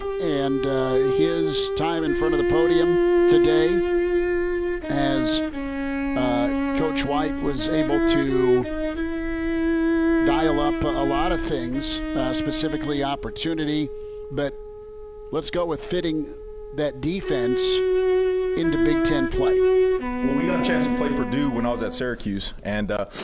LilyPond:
\new Staff \with { instrumentName = "viola" } { \time 4/4 \tempo 4 = 87 g'2. f'4~ | f'2. dis'4 | cis'2. dis'8 e'8 | fis'8 dis'8 e'2.~ |
e'4 dis'2 gis'4~ | gis'1~ | gis'4 fis'2 e'4 | fis'4 b2. | }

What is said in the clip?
and uh, his time in front of the podium today as uh, Coach White was able to dial up a lot of things, uh, specifically opportunity, but let's go with fitting that defense into Big Ten play. Well, we got a chance to play Purdue when I was at Syracuse, and uh,